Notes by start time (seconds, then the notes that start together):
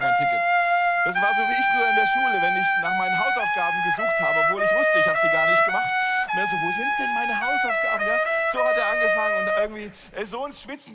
0.00 F5
1.14 G5
2.84 F#5
3.39 G#5
3.98 E5
4.57 D#5
5.14 E5
5.69 F#5
6.28 G#5
7.41 F#5
7.69 E5
7.98 D#5
8.25 E5
8.55 D#5